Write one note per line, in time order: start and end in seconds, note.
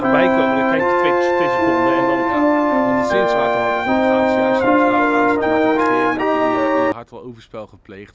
0.00 0.79 C4
0.00 0.78 E4
0.00 2.31 C5
0.00 0.78 G5
0.78 3.86 F4
0.78 1.56 F4
0.78 3.08 A5
1.58 2.32 E4
2.31 2.70 D4
2.31 3.85 D5
2.70 3.08 C4
3.08 3.85 A#3
3.08 4.60 G5
3.85 4.62 C4
3.85 4.63 D#4
3.85 4.99 C5
4.60 5.41 D4
4.60 5.36 F4
4.60 5.37 F5
4.99 6.14 A#4
5.36 5.75 D#4
5.36 6.92 D#4
5.36 5.79 G5
5.76 6.14 F4
5.76 6.17 G#5
6.18 6.92 G4
6.18 6.55 D#5
6.18 6.92 A#5
6.55 6.92 C#5